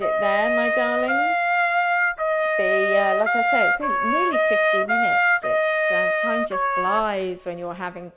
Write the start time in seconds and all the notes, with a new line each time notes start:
0.00 D#5
1.08 F5
2.17 D#5
3.24 F5
3.80 C#5
4.31 D#5
4.88 F5
5.42 D#5
6.51 C#5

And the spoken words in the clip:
it there, my darlings the uh, like I said, it's nearly 50 minutes. It's uh, time just flies when you're having